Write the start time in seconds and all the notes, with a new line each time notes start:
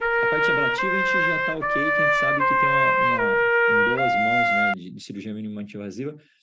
0.00 A#4
0.77 C5
1.61 D5
2.39 C5
3.18 A#4
3.97 F5